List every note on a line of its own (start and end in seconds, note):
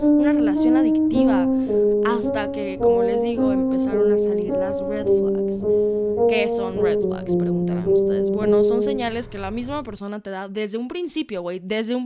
0.00 0.55 D4
0.55 1.11 D#4
1.14 1.67 C4
1.67 2.23 G#3
2.23 2.79 C#4
2.79 3.35 A#3
3.36 3.90 C4
3.90 4.46 G#3
4.48 5.04 C#4
5.04 5.60 G3
5.62 6.16 G#3
6.16 6.72 A#3
6.75 7.00 G#3
7.00 7.27 F#3
7.27 7.83 F3
7.85 8.41 G3
8.42 8.98 G#3